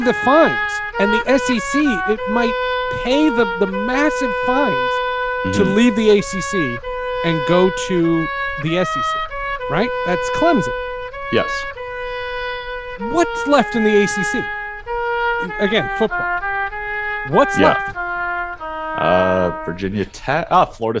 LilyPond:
\new Staff \with { instrumentName = "oboe" } { \time 4/4 \tempo 4 = 97 gis'4. ais'8 b'8 cis''8 fis'8 b'8~ | b'4 ais'4 b'2~ | b'2 cis''4 b'4~ | b'4 cis''4 dis''4 cis''8 b'8~ |
b'2 cis''4 b'4~ | b'4 ais'4 gis'2 | ais'4 gis'8 g'8 f'8 g'8 gis'4 | g'4 f'4 dis'2 | }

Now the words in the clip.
the fines, and the SEC it might pay the the massive fines mm-hmm. to leave the ACC and go to the SEC, right? That's Clemson. Yes. What's left in the ACC? Again, football. What's yeah. left? Uh, Virginia Tech, ah, Florida